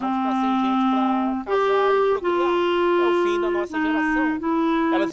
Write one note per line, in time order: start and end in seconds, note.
0.00 1.45 C4
1.46 2.20 G4
2.21 3.67 F4
3.69 4.39 D#4
4.39 5.11 E4